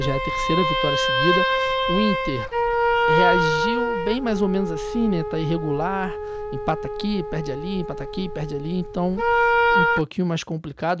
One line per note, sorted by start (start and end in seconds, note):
0.00 2.47 C5
2.52 4.17 A#4
4.17 9.17 G#4
9.17 10.00 A#4